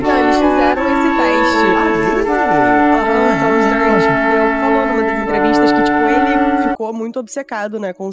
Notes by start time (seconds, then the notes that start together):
0.00 D4 F#4 A4 F#5
0.40 B4 G#5
0.74 C#4 E4 C#5 A5
1.15 B3
1.50 A3
2.24 D4 A4 F#5
3.00 A3 C#4 E5
5.25 D3 D4 F#5
6.02 C#4